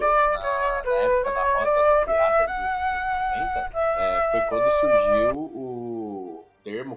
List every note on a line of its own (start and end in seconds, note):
0.00 0.39 D5
0.42 0.83 C#5
0.84 1.23 B4
1.23 1.64 C#5
1.64 2.05 D5
2.07 2.47 E5
2.47 3.70 F#5
3.73 4.51 E5
4.51 5.33 D5